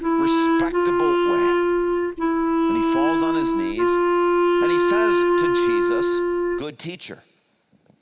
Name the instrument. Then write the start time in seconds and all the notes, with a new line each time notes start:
clarinet
0.00 E4
0.70 F4
2.18 E4
3.75 F4